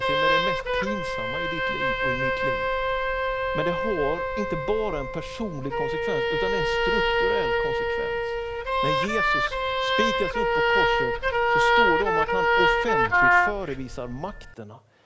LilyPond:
\new Staff \with { instrumentName = "oboe" } { \time 4/4 \tempo 4 = 142 c''4. b'8 c''2~ | c''1~ | c''1~ | c''4. ais'2~ ais'8~ |
ais'1~ | ais'8 c''4 d''4 c''4.~ | c''8 ais'2 c''16 ais'4~ ais'16~ | ais'8 a'8 ais'4. a'8 f'4 | }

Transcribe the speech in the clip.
sig med det mest pinsamma i ditt liv och i mitt liv. Men det har inte bara en personlig konsekvens utan en strukturell konsekvens. När Jesus spikas upp på korset så står det om att han offentligt förevisar makterna.